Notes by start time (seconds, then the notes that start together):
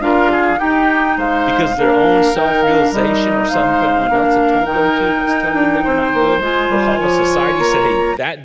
0.00 D4 F4 A#4 F5
0.31 G#4
0.57 D#4 G4 G5
1.17 G#3 C5 F5
1.76 A#3 D4 A#4
2.34 D#3 D#4 G5
2.62 D4 F5
2.91 G3 D#4 D#5
3.48 G#3 C5 F5
4.08 A#3 D4 A#4
4.64 D#3 D#4 G5
5.27 D#4
5.53 D4
5.84 C4 C5
6.13 A#3
6.39 G#3 F4 G#5
6.69 G3
6.99 F3 C#5
7.58 A#3 A#5